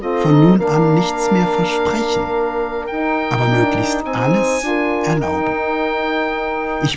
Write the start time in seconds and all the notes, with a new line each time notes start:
0.00 C4 F4 A4 D#5
0.28 D#4
0.58 A#3 D4 A#4 F5
2.86 D#4 G5
3.49 D4
4.04 C4 C5 G#5
4.61 D4 F4
4.67 A#4
5.18 D#4 G5